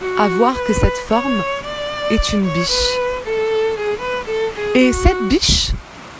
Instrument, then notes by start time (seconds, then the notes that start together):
violin
0.00 F#4
0.52 B4
1.09 C#5
1.62 D5
2.43 C#5
2.68 B4
3.25 A4
3.76 G#4
3.98 B4
4.26 A4
4.55 G#4
4.80 F#4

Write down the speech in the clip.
à voir que cette forme est une biche. Et cette biche,